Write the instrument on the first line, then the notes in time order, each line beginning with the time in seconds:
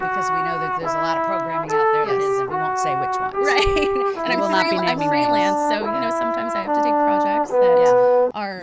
trombone
0.00 F#4
0.84 E4
1.68 A4
2.06 G4
2.50 F#4
3.33 G4
4.15 E4
4.96 D4
5.84 E4
6.65 D4
7.50 B3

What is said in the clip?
Because we know that there's a lot of programming out there that Yes. isn't. We won't say which ones. Right. and I'm, will not be freel- I'm naming names. freelance, so you Yeah. know sometimes I have to take projects that Yeah. are.